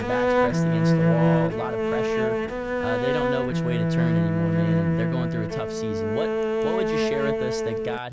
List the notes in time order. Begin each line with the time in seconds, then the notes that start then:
0.00 B3
0.50 E3
1.50 A3
2.48 B3
3.50 E3
5.49 A3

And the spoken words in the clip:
back's pressed against the wall, a lot of pressure uh, they don't know which way to turn anymore, man, and they're going through a tough season. What what would you share with us that God